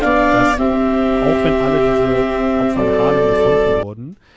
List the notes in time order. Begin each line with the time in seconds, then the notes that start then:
0.00 B3 D4 D5 F5
0.57 C4 G4 E5
2.75 F#3 A4 D5